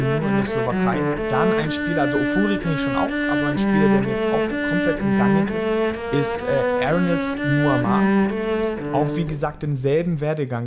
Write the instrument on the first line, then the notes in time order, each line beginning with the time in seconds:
cello
0.00 A3
0.21 G3
0.46 A3
0.70 F#3
0.93 D3
1.16 A3
1.65 D4
2.63 C#4
3.09 D4
3.55 G3
4.03 A3
4.50 D4
5.00 G3
5.48 A3
5.94 A#3
6.39 B3
6.90 C#4
7.37 D4
7.84 G3
8.29 A3
8.79 D3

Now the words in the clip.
nur in der Slowakei. Dann ein Spieler, also Ofuri kenne ich schon auch, aber ein Spieler, der mir jetzt auch komplett entgangen ist, ist äh, Ernest Nuamar. Auch wie gesagt denselben Werdegang